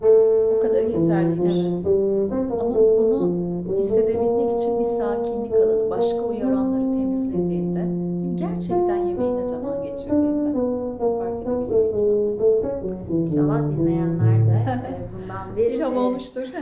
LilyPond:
\new Staff \with { instrumentName = "tuba" } { \time 4/4 \tempo 4 = 131 a2 e4 f4 | g4 c'8 ais8 a4 f4 | g8 a8 ais2. | a4 ais4 c'2 |
f2. f'4 | b4 cis'4 d'4 b4 | ais4 b8 a8 gis4 a8 cis'8 | fis8 e8 d4 e4 a,4 | }